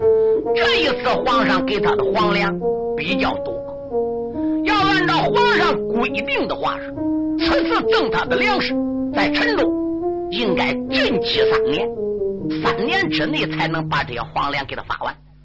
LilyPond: \new Staff \with { instrumentName = "tuba" } { \time 4/4 \tempo 4 = 138 a4 ais4 b4 c'4 | gis8 g8 f4 ais4 c'8 cis'8~ | cis'4 ais4 dis'4 dis4 | gis2 cis'2 |
dis'4 e'4 a4 b4 | c'4 d'4 e'4 f'4 | b4 c'8 ais8 a4 ais8 gis8 | g8 dis8 ais4 dis2 | }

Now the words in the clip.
这一次皇上给他的皇粮。比较多，要按照皇上规定的话是，此次赠他的粮食在陈州应该镇期三年，三年之内才能把这些皇粮给他发完，